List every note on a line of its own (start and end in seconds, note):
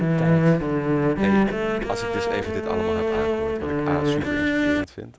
0.00 0.60 E3
0.60 1.16 D3
1.16 1.47 G3
1.51 1.81 A3
1.83 2.43 A#3
2.44 3.60 A3
3.60 4.21 D3
4.25 4.84 D4